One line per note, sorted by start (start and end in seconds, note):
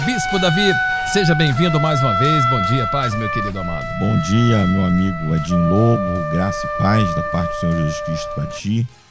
0.00 1.55 F#5
1.55 3.10 E5
3.10 3.49 D5
3.55 5.49 E5
5.49 8.60 D5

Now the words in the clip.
Bispo Davi, seja bem-vindo mais uma vez. Bom dia, paz, meu querido amado. Bom dia, meu amigo Edinho Lobo. Graça e paz da parte do Senhor Jesus Cristo para ti.